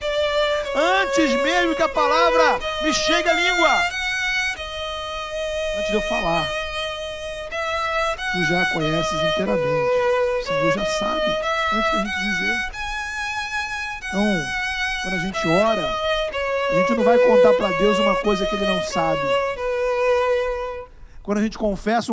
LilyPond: \new Staff \with { instrumentName = "violin" } { \time 4/4 \tempo 4 = 92 d''4 cis''2 b'4 | dis''4 f''4 fis''4 dis''4~ | dis''2.~ dis''8 e''8~ | e''8 fis''4 dis''4 b'4. |
cis''8 dis''4 e''4 fis''4 gis''8~ | gis''4. fis''2 e''8 | dis''4 cis''4 b'4 cis''4 | dis''4 cis''4 b'2 | }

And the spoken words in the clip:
Antes mesmo que a palavra me chegue à língua, antes de eu falar. Tu já conheces inteiramente. O Senhor já sabe antes da gente dizer. Então, quando a gente ora, a gente não vai contar para Deus uma coisa que Ele não sabe. Quando a gente confessa